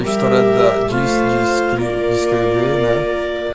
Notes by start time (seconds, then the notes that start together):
0.00 G3 G4 A#4 E5
0.88 A3 F4 C5 F5
1.77 A#3 A#4 D5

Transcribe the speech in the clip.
história da, de, de, de escrever, né?